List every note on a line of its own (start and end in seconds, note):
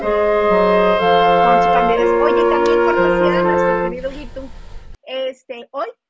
0.00 0.48 G#3
0.00 0.97 G#4
0.00 2.45 C5
0.00 0.98 D#5
0.48 0.98 F#3
0.97 1.95 F3
0.97 1.95 A4
0.97 1.95 F5
1.95 2.93 A#3
1.95 3.94 F4
1.95 2.94 C#5
2.45 3.42 A#4
2.95 3.95 F3
2.95 3.93 C5
3.42 3.92 A4